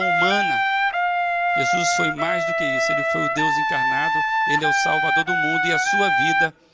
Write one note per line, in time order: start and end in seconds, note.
0.00 0.30 F5
0.30 0.91 G5
0.92 2.16 F5
2.18 3.37 E5
3.37 4.61 A5
4.62 5.24 G5
5.26 5.85 F#5
5.85 6.47 G5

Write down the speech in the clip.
humana. Jesus foi mais do que isso, ele foi o Deus encarnado, ele é o Salvador do mundo e a sua vida